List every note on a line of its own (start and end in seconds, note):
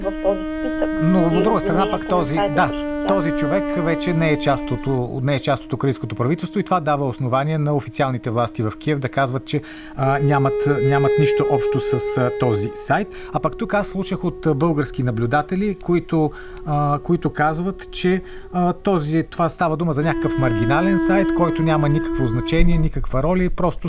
0.01 2.15 D#4
2.16 4.98 D4
4.98 9.98 D#4
10.01 12.84 G#4
12.84 19.99 F#4
20.00 22.86 E4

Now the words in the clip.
в този списък. Но от друга страна пък този, да, този човек вече не е, част от, не е част от украинското правителство и това дава основание на официалните власти в Киев да казват, че а, нямат, нямат нищо общо с а, този сайт. А пък тук аз слушах от български наблюдатели, които, а, които казват, че а, този, това става дума за някакъв маргинален сайт, който няма никакво значение, никаква роля и просто